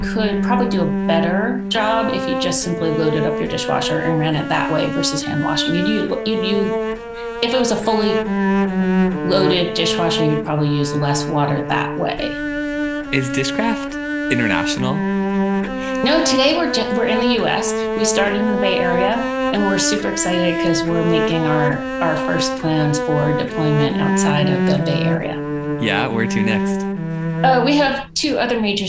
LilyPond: \new Staff \with { instrumentName = "cello" } { \time 4/4 \tempo 4 = 69 g2 c'4 a4 | b4 cis'4 d'4 a4 | ais4 a8 g8 fis8 d8 a4 | d2 d'4 cis'4 |
d'4 g4 c'4 b4 | a4 b4 c'8 d'8 e'4 | a8 b8 c'4 b4 a8 g8 | fis8 e8 d4 g4 e4 | }